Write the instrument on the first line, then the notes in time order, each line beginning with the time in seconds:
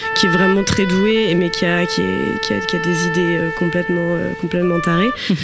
oboe
0.01 A4
0.56 B4
1.14 A4
4.60 D5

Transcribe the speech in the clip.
qui est vraiment très douée, mais qui a, qui est, qui a, qui a des idées complètement, complètement tarées.